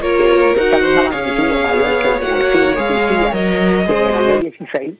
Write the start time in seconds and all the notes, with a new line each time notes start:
0.00 A#3 F4 A#4 C#5
0.57 D#4 F#4 F#5
0.81 C5
1.10 C#4 G#4 C#5 F5
1.69 B3
2.21 A#3 F#4 F#5
2.75 G#3 G#4 F5
3.31 F#3 A#4 D#5
3.85 G#3 G#4 C5
4.14 F#4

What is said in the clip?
eh, de esta misma magnitud o mayor que el de Siria y Turquía en el año 16.